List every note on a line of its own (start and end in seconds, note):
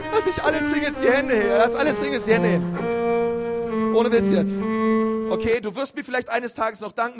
0.00 0.46 D#4
0.51 0.94 D4
0.94 1.39 C4
1.39 1.85 A#3
1.86 2.30 G#3
2.30 2.76 F3
2.79 3.70 A#3
3.70 4.15 A3
4.15 4.61 G3
4.61 5.53 A3